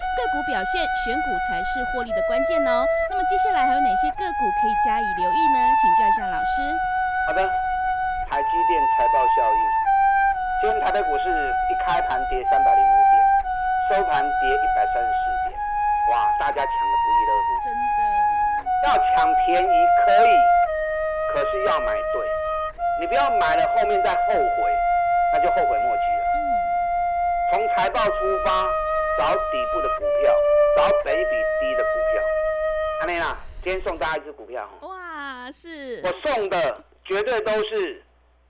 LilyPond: \new Staff \with { instrumentName = "flute" } { \time 4/4 \tempo 4 = 58 fis''2 e''4 fis''4 | gis''4 a''4 fis''2 | a''4. g''8 fis''2 | g''4 fis''2 gis''4 |
ais''4 gis''4 fis''4 f''4 | dis''2 f''2~ | f''2. dis''4~ | dis''4 d''4 dis''2 | }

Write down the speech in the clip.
个股表现，选股才是获利的关键哦。那么接下来还有哪些个股可以加以留意呢？请教一下老师。好的，台积电财报效应。今天台北股市一开盘跌三百零五点，收盘跌一百三十四点。哇，大家抢的不亦乐乎。真的，要抢便宜可以，可是要买对。你不要买了后面再后悔。那就后悔莫及了。嗯，从财报出发，找底部的股票，找本比低的股票。阿妹娜，今天送大家一只股票哇，是我送的，绝对都是